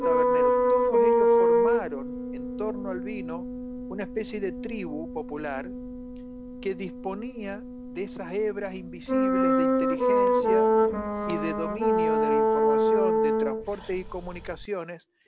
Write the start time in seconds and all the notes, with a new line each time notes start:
0.00 B3
0.90 A#3
1.79 B3
9.07 C4
9.98 B3
10.42 A3
10.91 G#3
11.78 A3